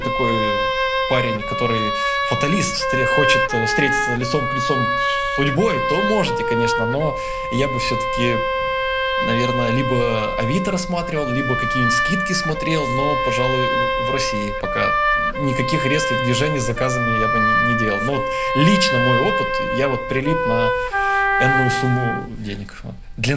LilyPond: \new Staff \with { instrumentName = "oboe" } { \time 4/4 \tempo 4 = 86 c''2 cis''2 | c''4 gis'4 cis''2 | c''4 ais'4 c''2~ | c''1 |
d''2 c''2~ | c''4 d''4 c''2 | d''2 c''2~ | c''4 b'4 g'2 | }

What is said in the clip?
такой парень, который фаталист, хочет э, встретиться лицом к лицом с судьбой, то можете, конечно, но я бы все-таки наверное, либо Авито рассматривал, либо какие-нибудь скидки смотрел, но, пожалуй, в России пока никаких резких движений с заказами я бы не делал. Но вот лично мой опыт, я вот прилип на энную сумму денег. Для